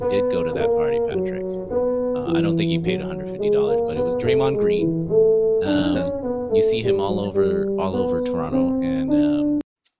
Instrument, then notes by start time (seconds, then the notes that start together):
tuba
0.00 B3
0.58 A#3
1.12 F#3
1.70 B3
2.25 E3
2.84 F#3
3.38 G#3
3.66 A#3
3.95 B3
4.24 A3
4.52 G#3
4.78 E3
5.08 A3
5.65 D4
5.94 C#4
6.22 B3
6.49 A3
6.83 G3
7.07 F#3
7.33 G3
7.92 B3
8.51 C4
9.08 D4